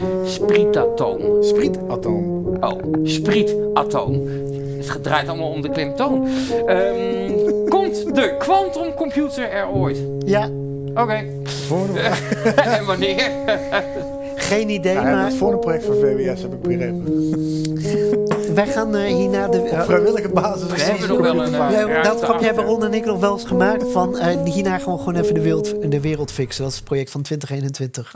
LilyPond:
\new Staff \with { instrumentName = "tuba" } { \time 4/4 \tempo 4 = 74 fis8 gis8 ais8 gis8 fis8 f8 fis8 dis8 | gis4 cis2 cis'8 c'8 | ais4 gis4 cis'2 | cis1 |
cis'2~ cis'8 c'8 ais8 gis8 | fis8 f8 dis4 gis4 cis'8 b8 | ais8 gis8 fis4 b4 ais4~ | ais4 b4 cis'4 gis4 | }